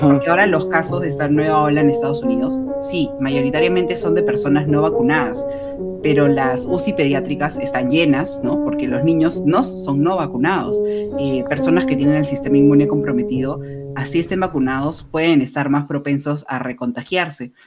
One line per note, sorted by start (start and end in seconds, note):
0.00 0.43 C#4
0.43 0.87 F#3
0.88 1.33 C#3
1.35 1.77 G#3
1.77 2.22 A#3
2.22 2.66 C4
2.66 3.31 C#4
3.31 3.53 B3
3.56 4.00 A#3
4.00 4.44 G#3
4.45 4.67 F#3
4.67 4.90 G#3
4.91 5.13 A#3
5.13 5.34 B3
5.34 5.77 C#4
5.77 5.99 F#3
6.02 6.22 G#3
6.22 6.41 A#3
6.41 6.64 B3
6.67 7.09 C#4
7.09 7.54 F#3
7.54 8.43 C#4
8.43 8.88 D4
8.89 9.33 C#4
9.33 10.65 F#3
10.65 11.09 G#3
11.11 11.56 C#4
11.56 12.00 C4
12.02 12.44 C#4
12.44 13.33 G#3
13.35 14.24 C#3